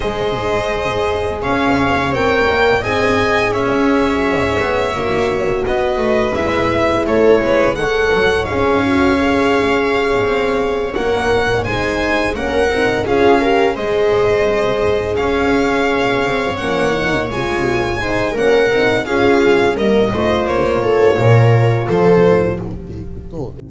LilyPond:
<<
  \new Staff \with { instrumentName = "violin" } { \time 4/4 \tempo 4 = 85 dis''2 f''4 g''4 | gis''4 e''2. | dis''4 e''4 cis''4 fis''4 | f''2.~ f''8 fis''8~ |
fis''8 gis''4 fis''4 f''4 dis''8~ | dis''4. f''2 fis''8~ | fis''8 gis''4. fis''4 f''4 | dis''4 cis''2 c''4 | }
  \new Staff \with { instrumentName = "viola" } { \time 4/4 c''2 cis''2 | dis''4 cis''2. | b'2 a'8 b'8 cis''4~ | cis''1~ |
cis''8 c''4 ais'4 gis'8 ais'8 c''8~ | c''4. cis''2~ cis''8~ | cis''4. c''8 ais'4 gis'4 | ais'8 c''4 a'8 ais'4 a'4 | }
  \new Staff \with { instrumentName = "horn" } { \time 4/4 gis'2. ais'4 | gis'2. fis'4~ | fis'4 e'2 a'4 | gis'8 fis'8 gis'2~ gis'8 ais'8~ |
ais'8 dis'4 cis'8 dis'8 f'8 g'8 gis'8~ | gis'2.~ gis'8 cis'8 | dis'8 f'4 dis'8 cis'8 dis'8 f'4 | ais8 f'2.~ f'8 | }
  \new Staff \with { instrumentName = "double bass" } { \time 4/4 gis2 cis'4 c'8 ais8 | c'4 cis'4. b8 ais4 | b8 a8 gis4 a8 gis4 fis8 | cis'2~ cis'8 c'4 ais8~ |
ais8 gis4 ais8 c'8 cis'4 gis8~ | gis4. cis'4. c'8 ais8~ | ais8 gis4. ais8 c'8 cis'4 | g8 a8 ais4 ais,4 f4 | }
>>